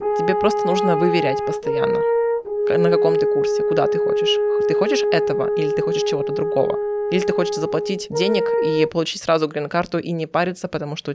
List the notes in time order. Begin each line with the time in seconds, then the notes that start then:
0.00 G#4
1.63 A#4
2.45 G#4
8.11 A#4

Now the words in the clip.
Тебе просто нужно выверять постоянно, на каком ты курсе, куда ты хочешь. Ты хочешь этого или ты хочешь чего-то другого? Или ты хочешь заплатить денег и получить сразу грин-карту и не париться, потому что у